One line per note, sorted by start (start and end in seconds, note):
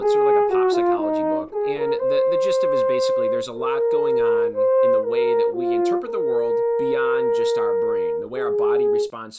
0.00 0.50 G#4
0.50 0.72 F#4
0.72 0.96 F4
0.96 1.46 D#4
1.52 1.77 G#4
1.77 1.98 A#4
1.98 3.50 C5
3.55 4.54 A#4
4.54 5.03 C5
5.03 5.53 A#4
5.53 6.03 F4
6.04 8.31 A#4
8.32 9.08 G#4